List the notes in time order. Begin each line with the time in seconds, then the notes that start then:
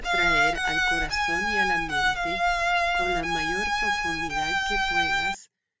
0.04 F5
0.54 F#5
1.10 G#5
1.88 F#5
2.15 F5
3.23 G#5
4.29 G5